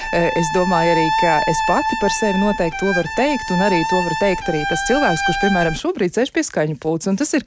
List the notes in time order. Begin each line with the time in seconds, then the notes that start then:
0.00 A5
2.71 G5
3.04 A5
4.41 G5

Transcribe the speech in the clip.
Es domāju arī, ka es pati par sevi noteikti to varu teikt, un arī to var teikt arī tas cilvēks, kurš, piemēram, šobrīd sēž pie skaņu pults, un tas ir